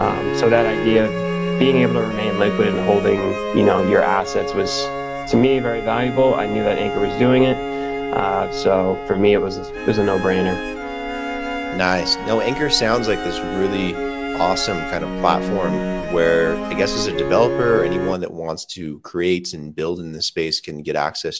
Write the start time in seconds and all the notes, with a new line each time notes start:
0.00 C#3 F4 G#4 C#5
0.52 D#3
1.04 F3 G#4 C#5
2.08 F#3 A#4 D#5
3.14 G#3 G#4 C5
4.22 C#3 C#5 F5
5.28 C#4 G#4
9.73 C4 D#4 G#5
10.76 B3 C#4 F5
11.82 A#3 A#4 F#5
12.89 C4 D#4 G#4
13.93 C#4 F5
14.98 F#3 A#4 D#5
16.04 G#3 C4 G#4
17.11 C#3 F4 C#5